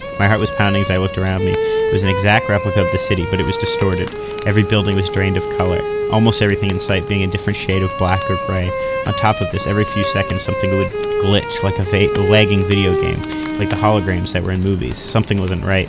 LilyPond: \new Staff \with { instrumentName = "violin" } { \time 4/4 \tempo 4 = 132 cis''2. a'4~ | a'8 b'8 c''2 ais'4~ | ais'4 gis'2.~ | gis'1~ |
gis'4 cis''2 c''4 | cis''8 dis''8 cis''2 c''4 | gis'4 ais'4 gis'2 | g'4 dis'2. | }